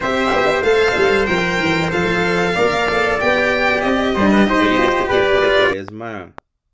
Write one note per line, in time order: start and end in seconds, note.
0.00 0.32 C4
0.00 0.63 G4
0.00 2.54 C5
0.00 0.62 E5
0.32 0.62 B3
0.62 0.94 A3
0.62 1.27 A4
0.62 1.26 F5
0.96 1.27 G3
1.26 1.59 F3
1.26 1.91 A#4
1.26 1.89 G5
1.59 1.91 E3
1.91 2.55 F3
1.91 2.55 A4
1.91 3.19 F5
2.54 3.19 A#3
2.54 2.88 A#4
2.54 4.14 D5
2.89 3.20 A4
3.20 3.84 B3
3.20 4.16 G4
3.20 3.80 G5
3.80 4.16 C4
3.80 5.08 D#5
4.14 4.47 G3
4.14 4.46 D4
4.14 4.30 C5
4.32 4.47 B4
4.46 4.77 D#4
4.46 5.43 G4
4.46 5.07 C5
4.77 5.09 F4
5.07 5.73 G4
5.07 5.71 B4
5.07 5.73 D5
5.44 5.73 F4